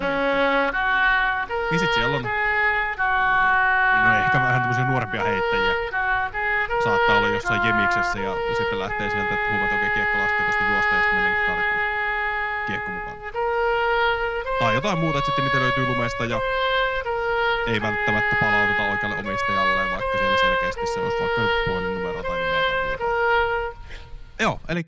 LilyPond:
\new Staff \with { instrumentName = "oboe" } { \time 4/4 \tempo 4 = 81 cis'4 fis'4 ais'4 gis'4 | fis'2. ais'4 | fis'8 gis'8 ais'4 f'4 ais'4 | gis'1~ |
gis'2 ais'4. c''8 | cis''2 c''4 ais'4 | gis'2 cis''4 c''4 | ais'2 c''4 ais'4 | }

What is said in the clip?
miettiä. Niin sitten siellä on, no ehkä vähän tämmöisiä nuorempia heittäjiä. Saattaa olla jossain jemiksessä ja sitten lähtee sieltä, että huomaat, että okei, kiekko laskee tuosta juosta ja sitten mennäänkin karkuun. Kiekko mukana. Tai jotain muuta, että sitten niitä löytyy lumesta ja ei välttämättä palauteta oikealle omistajalle, vaikka siellä selkeästi se olisi vaikka puhelinnumeroa tai nimeä tai muuta. Et. Joo, eli